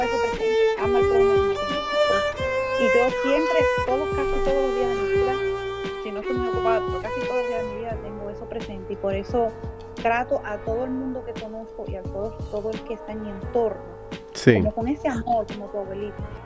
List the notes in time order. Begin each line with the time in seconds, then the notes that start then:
0.00 A#4
0.38 A4
0.79 G4
1.55 D5
2.37 C5
3.09 B4
3.88 G4
6.24 F#4
7.05 B4
7.82 A4